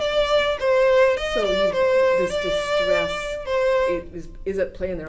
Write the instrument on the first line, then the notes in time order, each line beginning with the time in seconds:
violin
0.00 D5
0.60 C5
1.16 D#5
1.44 D5
1.72 C5
2.30 D5
3.45 C5